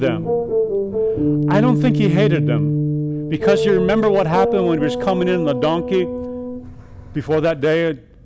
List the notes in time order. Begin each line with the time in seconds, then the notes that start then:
0.00 E3
0.25 A#3
0.49 A3
0.69 G3
0.92 A3
1.16 D3
3.39 A3
4.32 A#3
4.78 B3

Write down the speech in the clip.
them. I don't think he hated them because you remember what happened when he was coming in on the donkey before that day,